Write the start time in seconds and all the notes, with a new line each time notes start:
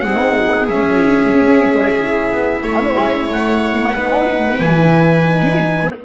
0.00 C4 D#4 G#4 F#5
0.68 C#4 E5
2.00 E4
2.31 B3
2.63 A3 C#5
2.98 G#3
3.29 A3 F#5
3.93 B3 D#4 B4
4.59 E3 E4 G#5
5.24 D#4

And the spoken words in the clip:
to know what is he doing. Is he doing it correctly? Otherwise, he might call it names, give it